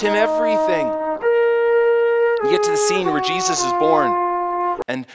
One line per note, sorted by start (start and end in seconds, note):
0.00 1.20 D#4
1.22 2.39 A#4
2.39 2.99 G#4
3.04 3.58 F#4
3.58 4.78 F4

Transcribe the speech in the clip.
him everything. You get to the scene where Jesus is born, and